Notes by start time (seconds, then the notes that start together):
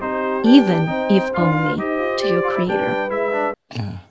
0.00 C4 D#4 G4 C5
0.42 B3 D4 G5
0.86 C4 D#4 C5
1.33 D4 F4 F5
1.55 B4
1.76 D#4 G4 C5 D#5
1.98 F4
2.19 G4 D5
2.42 F4
2.54 E4
2.66 G3 D4 B4 G5
3.09 G#3 E4 E5
3.32 D4